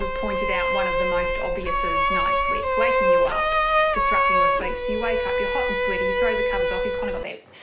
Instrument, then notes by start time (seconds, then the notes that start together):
viola
0.00 C5
1.65 C#5
2.62 C5
3.30 D#5
3.94 C#5
4.62 B4